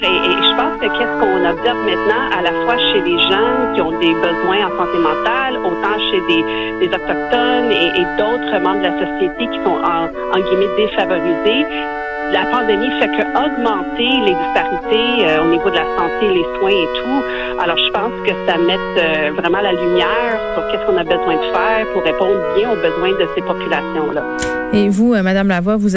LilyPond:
<<
  \new Staff \with { instrumentName = "flute" } { \time 4/4 \tempo 4 = 77 a'4. b'8 cis''4 b'4 | a'4 cis''4 d''4 cis''4~ | cis''4 fis''2. | e''4 d''4 e''4 fis''4~ |
fis''2 g''4 fis''4~ | fis''4 dis''2 cis''4~ | cis''4 dis''4 e''4 fis''8 e''8 | dis''4 cis''2 b'4 | }
  \new Staff \with { instrumentName = "oboe" } { \time 4/4 e'4 fis'8 gis'8 a'4 gis'4 | e'4 a'4 b'4 a'4~ | a'1~ | a'4 b'4 a'2~ |
a'2 b'4 cis''8 d''8 | cis''4 b'2 ais'4~ | ais'4 b'2 cis''4~ | cis''8 b'4. ais'4 fis'4 | }
  \new Staff \with { instrumentName = "clarinet" } { \time 4/4 cis'4 d'4 e'4. d'8 | cis'4 e'4 f'4 e'4~ | e'4 d'2. | e'4 fis'4 e'4 d'4~ |
d'2. cis'4 | fis'1~ | fis'2 gis'4 fis'4~ | fis'8 gis'16 a'16 gis'4 fis'8 e'8 dis'4 | }
  \new Staff \with { instrumentName = "bassoon" } { \time 4/4 a4 d4 a,4 e4 | a,4 a4 gis4 a4 | a,4 d2 d'4 | cis'4 b4 cis'4 d'4~ |
d'4 cis'4 b4 ais4~ | ais4 b4 b,4 fis4~ | fis4 b8 ais8 gis4 ais4 | b4 e4 fis4 b,4 | }
>>